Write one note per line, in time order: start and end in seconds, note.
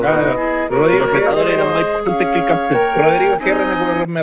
0.00 0.68 B3
0.00 0.35 D#4
0.00 0.34 F#4
0.00 0.70 D#5
0.35 0.69 E4
0.35 0.70 G#4
0.68 1.36 A#3
0.68 1.35 F#4
0.68 1.35 A#4
0.68 1.34 C#5
1.34 2.06 G#3
1.34 2.70 G#4
1.34 2.02 C5
1.34 2.01 D#5
2.04 2.72 C#4
2.04 3.39 C#5
2.04 2.72 F5
2.71 3.39 A#3
2.71 3.38 A#4
2.71 3.38 G5
3.38 4.05 C4
3.38 4.05 D#4
3.38 4.05 D#5
3.38 4.05 G#5